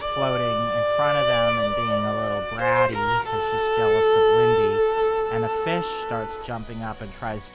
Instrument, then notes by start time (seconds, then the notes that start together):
violin
0.00 D5
2.59 C5
2.94 A#4
3.25 A4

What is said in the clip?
floating in front of them and being a little bratty because she's jealous of Wendy, and a fish starts jumping up and tries